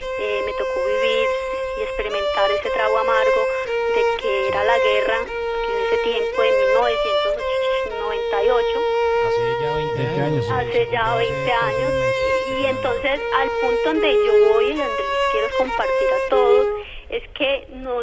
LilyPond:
\new Staff \with { instrumentName = "violin" } { \time 4/4 \tempo 4 = 114 c''1 | d''4 c''2 ais'4 | c''2 ais'2 | c''4 d''4 c''4 ais'4~ |
ais'1~ | ais'4 c''2.~ | c''4 ais'4. gis'4. | cis''4. c''16 ais'16 c''4 gis'4 | }